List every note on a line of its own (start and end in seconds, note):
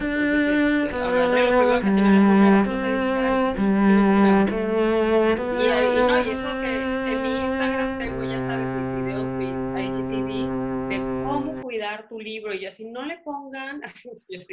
0.00 0.88 D4
0.91 1.81 B3
1.82 2.65 G3
2.65 3.55 C4
3.57 4.47 G3
4.49 5.37 A3
5.37 6.25 B3
6.25 8.04 C4
8.07 11.63 C3